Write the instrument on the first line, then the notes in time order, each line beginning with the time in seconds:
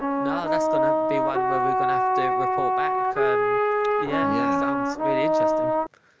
trombone
0.00 C#4
0.43 D#4
1.34 F#4
3.15 G#4
4.09 C#4
4.98 D#4